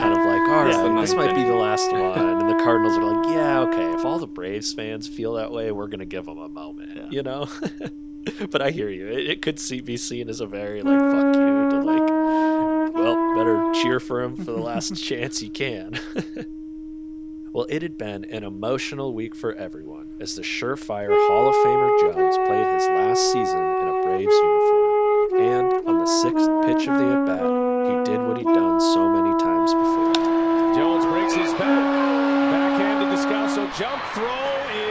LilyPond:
\new Staff \with { instrumentName = "saxophone" } { \time 4/4 \tempo 4 = 57 e'4 fis'4 e'2 | d'1~ | d'2~ d'16 cis'4 dis'8.~ | dis'16 e'4 dis'2~ dis'8.~ |
dis'1 | gis'4 fis'2 gis'4 | fis'8 e'8 dis'8 cis'8 b4 e'4~ | e'2 cis'2 | }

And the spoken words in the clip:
kind of like, all Yeah. right, this ninth might be the last one. And the Cardinals are like, yeah, okay, if all the Braves fans feel that way, we're going to give them a moment, Yeah. you know? but I hear you. It, it could see, be seen as a very like, fuck you to like, well, better cheer for him for the last chance you can. Well, it had been an emotional week for everyone as the surefire Hall of Famer Jones played his last season in a Braves uniform. And on the sixth pitch of the at bat, he did what he'd done so many times before. Jones breaks his bat. Backhand to Descalso. Jump throw